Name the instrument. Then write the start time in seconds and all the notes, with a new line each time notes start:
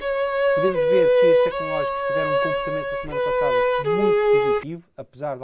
violin
0.00 C#5
0.74 B4
1.51 C#5
3.11 B4
3.84 G#4